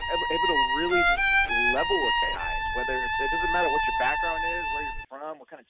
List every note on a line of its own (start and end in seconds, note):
0.00 0.89 A#5
0.90 1.17 F5
1.17 1.46 G5
1.48 1.76 G#5
1.76 2.35 A#5
2.38 5.05 A5